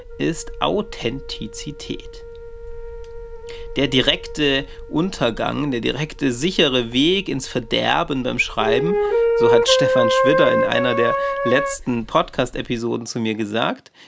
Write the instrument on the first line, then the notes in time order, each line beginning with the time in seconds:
flute
0.00 A#4
8.59 G#4
9.11 A#4
9.66 C5
10.71 C#5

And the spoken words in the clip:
ist Authentizität. Der direkte Untergang, der direkte sichere Weg ins Verderben beim Schreiben, so hat Stefan Schwitter in einer der letzten Podcast-Episoden zu mir gesagt,